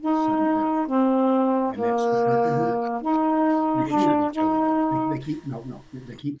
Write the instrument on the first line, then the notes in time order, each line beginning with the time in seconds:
saxophone
0.00 D#4
0.86 C4
1.75 A#3
3.01 D#4
3.88 D4
4.32 D#4